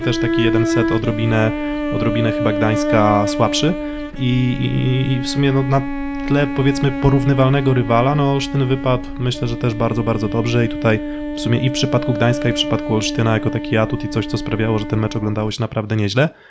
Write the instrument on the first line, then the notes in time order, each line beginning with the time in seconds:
viola
0.00 E4
1.03 D4
4.14 C#4
9.32 D4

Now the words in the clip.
też taki jeden set odrobinę, odrobinę chyba Gdańska słabszy i, i, i w sumie no, na tle powiedzmy porównywalnego rywala, no Olsztyn wypadł myślę, że też bardzo, bardzo dobrze i tutaj w sumie i w przypadku Gdańska i w przypadku Olsztyna jako taki atut i coś, co sprawiało, że ten mecz oglądało się naprawdę nieźle,